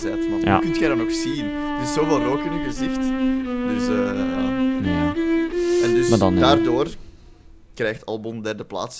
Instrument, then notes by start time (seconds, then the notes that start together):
viola
0.00 E4
1.37 D4
2.76 C4
3.45 B3
4.14 C4
4.84 D4
5.14 E4
5.51 F4
6.19 E4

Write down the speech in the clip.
bent, man? Ja. Hoe kun jij dat nog zien? Er is zoveel rook in je gezicht. Dus, eh, ja. En dus Maar dan, ja. daardoor krijgt Albon derde plaats.